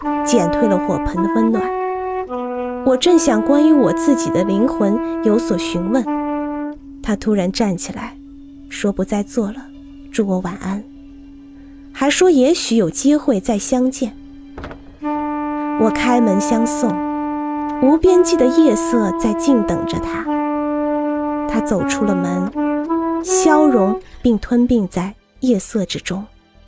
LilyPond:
\new Staff \with { instrumentName = "saxophone" } { \time 4/4 \tempo 4 = 80 d'4. e'8 fis'4 b4 | e'1 | d'4 cis'2.~ | cis'1~ |
cis'1 | d'1 | e'2. d'4~ | d'4 cis'4 d'8 e'8 fis'4 | }